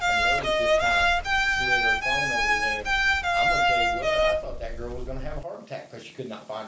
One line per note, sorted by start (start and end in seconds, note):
0.00 0.40 F5
0.43 0.80 D#5
0.80 1.20 F5
1.24 2.01 G5
2.01 2.81 G#5
2.85 3.23 G5
3.23 4.02 F5
4.02 4.42 D#5